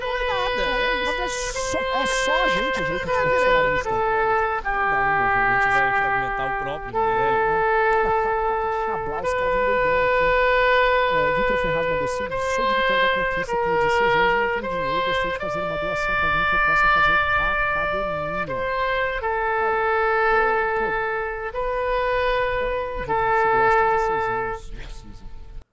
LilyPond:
\new Staff \with { instrumentName = "oboe" } { \time 4/4 \tempo 4 = 78 b'2 c''2 | b'4 a'4 g'2~ | g'4 a'2. | b'1 |
c''4. ais'4. c''4 | d''1 | c''4 a'2. | b'2 a'2 | }